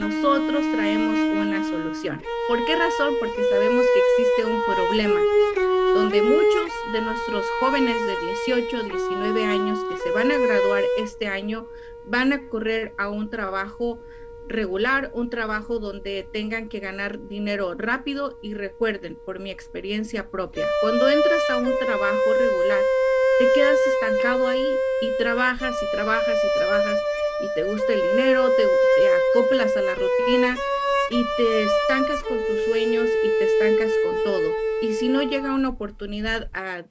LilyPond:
\new Staff \with { instrumentName = "violin" } { \time 4/4 \tempo 4 = 54 dis'2 ais'4 b'4 | ais'8 gis'8 fis'8 gis'8 ais'2 | fis'4 b'4 ais'2~ | ais'1~ |
ais'2~ ais'8 d''4 c''8~ | c''2. d''4~ | d''4 c''2 b'8 cis''8 | d''4 a'2. | }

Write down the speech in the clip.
nosotros traemos una solución. ¿Por qué razón? Porque sabemos que existe un problema donde muchos de nuestros jóvenes de 18, 19 años que se van a graduar este año van a correr a un trabajo regular, un trabajo donde tengan que ganar dinero rápido y recuerden, por mi experiencia propia, cuando entras a un trabajo regular, te quedas estancado ahí y trabajas y trabajas y trabajas y te gusta el dinero, te, acoplas a la rutina y te estancas con tus sueños y te estancas con todo y si no llega una oportunidad a